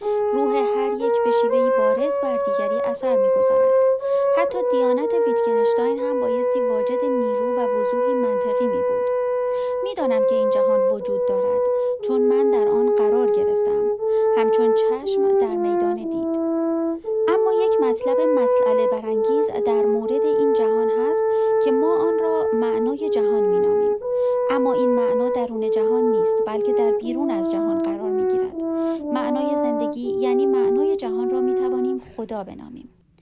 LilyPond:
\new Staff \with { instrumentName = "horn" } { \time 4/4 \tempo 4 = 60 gis'4 ais'8 c''8 cis''4 c''4 | cis''8 b'8 ais'4 b'2~ | b'2 c''4 b'4 | gis'2 a'4 g'8 f'8 |
e'4 a'4 b'4 a'8 gis'8 | a'2. gis'4 | b'4. a'4 gis'8 e'4 | fis'8 e'8 d'4 g'4 fis'4 | }